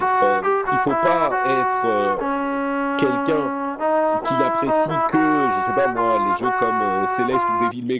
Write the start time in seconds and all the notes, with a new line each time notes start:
0.00 F#4
0.42 G4
0.66 F#4
0.89 E4
1.30 F#4
2.20 C#4
3.79 D#4
4.24 E4
4.67 D#4
4.89 E4
5.12 F#4
5.95 F4
6.43 F#4
7.32 F4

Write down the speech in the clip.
Euh, il faut pas être euh, quelqu'un qui n'apprécie que, je sais pas moi, les jeux comme euh, Celeste ou Devil May